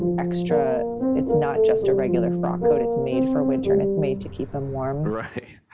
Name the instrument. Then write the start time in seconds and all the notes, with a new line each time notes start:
tuba
0.00 F3
0.49 A#3
1.00 C4
1.28 A#3
1.54 A3
1.82 G3
2.07 F3
2.61 A#3
3.11 C4
3.64 G3